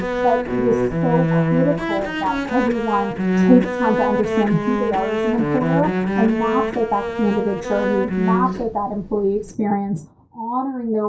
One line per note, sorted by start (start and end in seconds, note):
0.00 0.45 B3
0.47 0.90 B2
0.90 1.78 E3
1.78 2.00 E4
2.05 2.27 D#4
2.27 2.48 C#4
2.48 2.71 B3
2.71 3.16 A#3
3.17 3.62 F#3
3.64 4.24 B3
4.24 4.47 A3
4.49 4.93 G#3
4.95 5.39 A3
5.39 5.61 D3
5.61 5.83 E3
5.86 6.07 F#3
6.07 6.29 G3
6.29 6.73 A3
6.74 7.63 A#3
7.63 8.08 B3
8.09 8.54 F#3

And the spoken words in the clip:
but it is so critical that everyone takes time to understand who they are as an employer and maps out that candidate journey, maps out that employee experience, honoring their